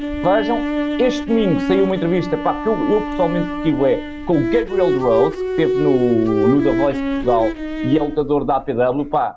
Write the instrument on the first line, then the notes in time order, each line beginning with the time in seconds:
viola
0.00 D4
1.27 C#4
1.94 D4
4.32 E4
4.67 F#4
5.00 G4
5.33 F#4
6.26 G4
6.58 E4
6.91 C#4
7.23 F#4
7.39 E4
7.55 D#4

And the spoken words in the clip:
vejam. Este domingo saiu uma entrevista pá, que eu, eu pessoalmente curti é com o Gabriel de Rose, que esteve no, no The Voice Portugal e é lutador da APW.